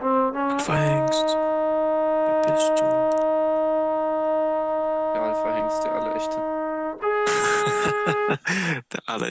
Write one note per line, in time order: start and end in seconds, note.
0.00 0.33 C4
0.33 0.68 C#4
0.69 6.97 D#4
7.02 8.35 G#4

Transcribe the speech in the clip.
Alpha Hengst. Wer bist du? Der Alpha Hengst, der alle